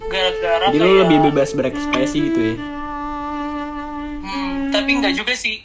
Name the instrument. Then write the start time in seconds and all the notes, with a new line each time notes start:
viola
0.01 A4
1.72 D4
2.17 E4
2.56 D4
4.31 C#4